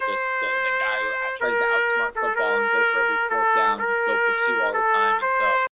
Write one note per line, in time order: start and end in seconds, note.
0.00 1.40 C5
1.40 2.10 A#4
2.15 2.35 A4
2.35 3.29 A#4
3.29 3.76 A4
3.78 4.73 A#4
4.73 5.20 A4
5.21 5.67 C5